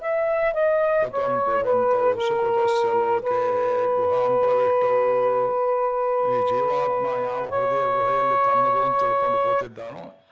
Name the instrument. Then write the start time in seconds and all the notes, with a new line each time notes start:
saxophone
0.00 E5
0.53 D#5
1.10 C#5
1.63 B4
2.14 A#4
3.21 B4
7.49 C#5